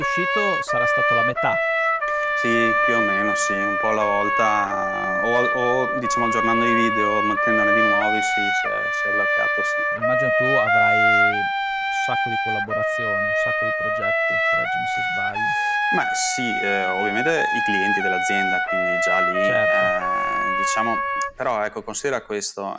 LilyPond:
\new Staff \with { instrumentName = "trumpet" } { \time 4/4 \tempo 4 = 90 cis''4 d''4 e''4 d''4~ | d''2 cis''4 d''4~ | d''4 cis''2 d''4 | fis''4 d''2 dis''4 |
f''4 g''2 dis''4~ | dis''4 e''4 fis''4 gis''4 | fis''2 gis''4 fis''4 | e''4 dis''4 cis''2 | }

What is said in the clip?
uscito sarà stato la metà. Sì, più o meno, sì, un po' alla volta, o, o, diciamo aggiornando i video, mettendone di nuovi, sì, si è, si è allargato, sì. Immagino tu avrai un sacco di collaborazioni, un sacco di progetti, correggimi se sbaglio. Ma sì, eh, ovviamente i clienti dell'azienda, quindi già lì, Certo. eh, diciamo, però ecco, considera questo,